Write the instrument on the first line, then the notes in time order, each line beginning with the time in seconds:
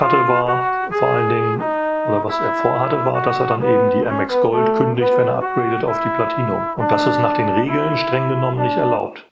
trombone
0.00 F4
0.47 F#4
0.91 G#4
1.59 D#4
2.28 E4
3.14 F#4
3.60 B3
4.08 C#4
4.28 B3
4.50 A3
4.98 B3
5.40 F#4
5.87 E4
6.79 D4
7.67 E4
8.57 D4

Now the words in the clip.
hatte, war vor allen Dingen, oder was er vorhatte, war, dass er dann eben die MX Gold kündigt, wenn er upgradet auf die Platinum. Und das ist nach den Regeln streng genommen nicht erlaubt.